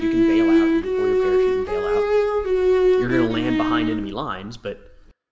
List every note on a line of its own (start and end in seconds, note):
0.00 0.82 E4
0.83 1.66 F#4
1.66 2.44 G#4
2.44 3.06 F#4
3.10 3.29 E4
3.29 4.11 D#4